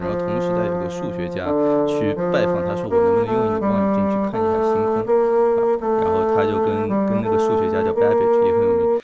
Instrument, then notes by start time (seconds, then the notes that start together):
bassoon
0.00 F3
1.43 D3
2.15 F3
2.89 A#3
3.25 A3
3.60 G3
4.32 A3
5.06 A#3
5.80 A3
6.88 G3
7.22 A3
7.94 A#3